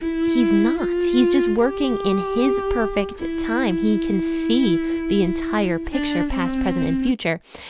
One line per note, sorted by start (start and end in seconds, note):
0.01 0.79 E4
0.79 1.58 F4
1.58 3.16 G4
3.19 5.92 E4
5.92 6.29 D4
6.29 7.08 C4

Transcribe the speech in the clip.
He's not. He's just working in his perfect time. He can see the entire picture, past, present, and future.